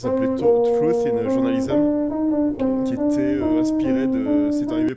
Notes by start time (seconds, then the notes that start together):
0.03 C4
0.41 A#3
1.24 C4
1.69 D4
2.10 D#4
2.31 D4
2.58 C4
2.97 D4
3.41 D#4
3.83 C4
4.25 D4
4.67 D#4